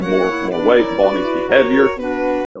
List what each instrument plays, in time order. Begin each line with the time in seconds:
0.00 tuba A#3, clarinet F#4, flute C#5, violin F#5
0.27 clarinet E4
0.50 tuba B3, clarinet D4, flute B4, violin D5
0.75 tuba C#4, clarinet E4, flute A#4
0.99 tuba D4, clarinet F#4, flute B4
1.22 tuba E4
1.48 tuba F#4, flute A#4, violin C#5
1.96 tuba B3, clarinet D4, flute F#4, violin B4